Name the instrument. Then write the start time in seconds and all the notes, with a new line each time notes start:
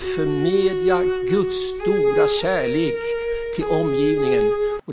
viola
0.02 F#4
1.79 G#4
2.39 A#4
3.60 G#4